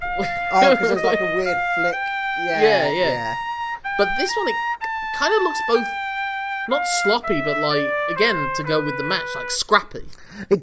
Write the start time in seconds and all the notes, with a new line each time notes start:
0.00 F5
0.95 D#5
1.45 F5
1.92 G5
2.61 G#5
2.82 A#5
3.83 G5
4.28 A#5
4.80 A5
5.73 G5
6.70 F5
7.22 E5
7.70 D5
8.16 C5
8.64 B4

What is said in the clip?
Oh, because there's like a weird flick. Yeah, Yeah, yeah, yeah. But this one, it kind of looks both not sloppy, but like again to go with the match, like scrappy. It